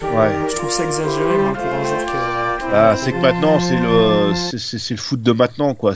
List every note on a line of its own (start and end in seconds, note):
0.00 0.53 D#3
0.00 0.52 G4
0.00 1.02 A#4
0.00 1.02 D5
0.53 1.28 A#3
0.53 1.02 F4
1.02 1.54 E4
1.02 1.54 G4
1.02 1.53 C5
1.28 1.54 G3
1.53 2.07 A3
1.53 2.58 F4
1.53 2.06 C5
1.53 1.79 F5
1.82 3.09 G5
2.06 2.59 A#3
2.06 2.57 D5
2.58 3.12 C4
2.58 3.09 E4
2.58 4.51 C5
3.09 4.51 F3
3.09 4.51 F4
3.09 4.51 A5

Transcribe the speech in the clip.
Ouais. Je trouve ça exagéré, moi, pour un joueur qui a, qui a Bah, c'est que maintenant, c'est le, c'est, le foot de maintenant, quoi.